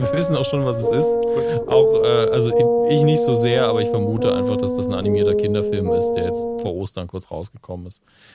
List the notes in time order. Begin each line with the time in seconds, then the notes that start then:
0.00 C#4
0.82 A#3
1.69 A3
2.48 A#3
4.17 B3
5.02 G#3
5.85 A#3